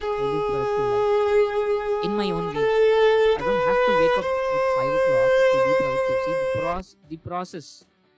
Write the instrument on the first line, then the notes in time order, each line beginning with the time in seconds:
violin
0.00 G#4
2.54 A4
3.40 B4
4.21 C5